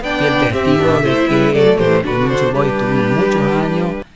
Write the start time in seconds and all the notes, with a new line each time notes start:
0.00 B3 D4 D5 G5
0.50 C4 G4 E5
0.77 B3 D4
1.01 A3 E4 C5
1.27 G3 B4
1.53 F#3 A3 A4 D5
1.77 E3 G4 C5
2.03 D3 D4 F#4 B4
2.29 C5
2.53 G3 G4 B4